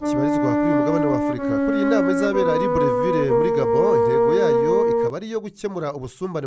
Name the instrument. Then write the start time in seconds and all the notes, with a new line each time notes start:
bassoon
0.00 D4
1.36 C#4
2.31 B3
3.27 A#3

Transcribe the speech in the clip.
Kibarizwa kuri uyu mugabane wa afurika. Kuri iyi nama izabera ari burevire muri gabo intego yayo ikaba ari iyo gukemura ubusumbane